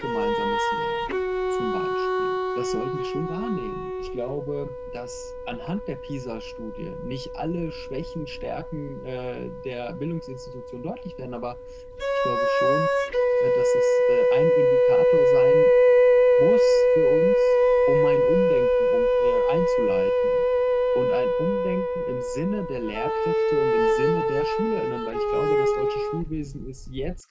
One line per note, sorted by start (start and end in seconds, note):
0.00 1.09 A#4
1.11 4.36 F#4
4.36 12.00 B4
12.00 13.09 C#5
13.13 22.93 B4
22.93 25.11 A4
25.11 26.20 G#4